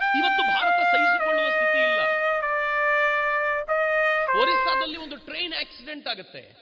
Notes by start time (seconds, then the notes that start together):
0.00 G5
0.61 F5
1.19 D#5
2.41 D5
3.68 D#5
4.27 C5